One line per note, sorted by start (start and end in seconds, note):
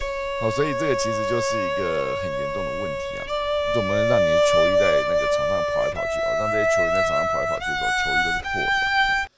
0.00 3.27 C#5
3.27 5.94 D5
5.95 7.60 E5
7.60 8.42 F#5
8.44 9.26 G5